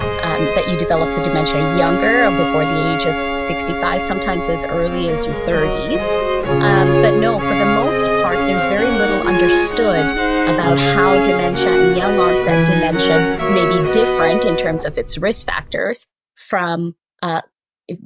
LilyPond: <<
  \new Staff \with { instrumentName = "violin" } { \time 4/4 \tempo 4 = 130 dis''2 f''2~ | f''1~ | f''1 | dis''2 cis''2 |
f''4 dis''4 f''4 fis''4 | gis''4 fis''2 f''4~ | f''4 fis''4 dis''4 gis''4 | fis''4 e''4 dis''2 | }
  \new Staff \with { instrumentName = "viola" } { \time 4/4 c''2 cis''2~ | cis''1~ | cis''1~ | cis''4 c''4 gis'2 |
cis''4 dis''4 cis''2~ | cis''2 c''4 gis'4~ | gis'4 fis'4 b'2 | ais'4 cis''4 b'2 | }
  \new Staff \with { instrumentName = "viola" } { \time 4/4 gis'1~ | gis'1~ | gis'2. ais'4~ | ais'4 gis'8 fis'8 f'2 |
gis'2. cis'8 dis'8 | f'4 dis'8 cis'8 dis'4 cis'4~ | cis'2 fis'4 e'8 dis'8 | cis'4 fis'2. | }
  \new Staff \with { instrumentName = "double bass" } { \time 4/4 gis2 cis'2~ | cis'1~ | cis'2~ cis'8 c'8 ais8 gis8 | fis4 gis4 cis2 |
cis'4 c'4 cis'8 c'8 ais4 | gis2. cis4 | cis'4 ais4 b4 e4 | fis4 ais4 b2 | }
>>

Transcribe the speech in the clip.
um, that you develop the dementia younger or before the age of 65, sometimes as early as your 30s. Um, but no, for the most part, there's very little understood about how dementia and young onset dementia may be different in terms of its risk factors from uh,